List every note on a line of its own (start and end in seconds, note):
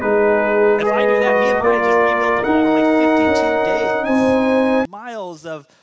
0.00 1.60 G#3
0.00 0.81 D#4
0.00 0.81 G#4
0.00 0.81 B4
0.81 1.21 G#4
0.81 1.62 B4
0.81 1.62 D#5
1.24 1.64 F#4
1.60 2.41 A#3
1.60 2.43 F4
1.60 4.05 A#4
1.60 2.43 D5
2.43 4.85 D#4
2.43 3.26 D#4
2.43 4.04 F#5
3.26 4.07 C#4
4.04 4.85 C4
4.04 4.85 C5
4.04 4.85 G#5